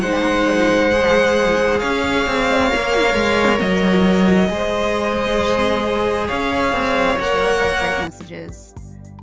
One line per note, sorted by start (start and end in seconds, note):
0.00 1.81 G#3
0.00 0.91 D#4
0.00 1.80 C5
0.00 1.79 F#5
0.91 2.69 G#4
1.79 2.26 C#4
1.79 4.49 C#5
1.79 3.58 F5
2.26 2.71 C4
2.69 3.14 A#3
2.69 4.48 A#4
3.14 3.59 G#3
3.59 4.49 F#3
3.59 6.27 D#5
4.48 6.28 G#3
4.48 7.16 G#4
4.48 6.27 C5
6.27 6.72 C#4
6.27 8.06 C#5
6.27 7.18 F5
6.72 7.17 C4
7.18 8.07 A#3
7.18 8.07 A#4
7.18 8.07 F#5